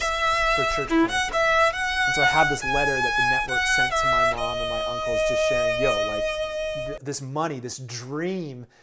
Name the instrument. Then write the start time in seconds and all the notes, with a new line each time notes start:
violin
0.00 E5
0.89 E4
1.08 F#5
1.32 E5
1.72 F#5
2.61 G#5
3.47 F#5
3.90 E5
4.37 D#5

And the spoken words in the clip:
for church planting. And so I have this letter that the network sent to my mom and my uncles just sharing, yo, like this money, this dream